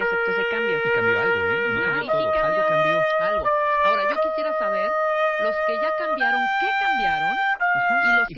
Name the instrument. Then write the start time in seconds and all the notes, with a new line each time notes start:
trumpet
0.00 A#4
2.07 D#5
3.44 D5
4.15 D#5
6.19 G5
7.59 F5